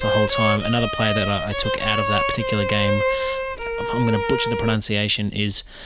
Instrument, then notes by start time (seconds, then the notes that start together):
violin
0.00 C5
0.29 C#5
0.60 D#5
1.51 C#5
1.63 C5
1.78 C#5
2.38 C5
3.57 A#4